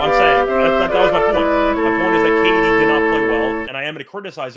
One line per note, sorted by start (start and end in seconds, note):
0.00 0.47 B3
0.00 0.88 G4
0.00 0.43 D5
0.00 0.44 F5
0.45 0.88 C4
0.45 0.90 C5
0.45 0.87 E5
0.87 1.31 F4
0.87 1.10 G#4
0.87 1.12 B4
0.87 1.72 D5
1.11 1.32 A4
1.11 1.33 A4
1.32 1.75 G#3
1.32 3.68 E4
1.32 1.76 B4
1.72 3.68 A3
1.72 3.68 A4
1.72 3.67 C#5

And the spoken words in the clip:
I'm saying uh, that, that that was my point. My point is that KD did not play well, and I am going to criticize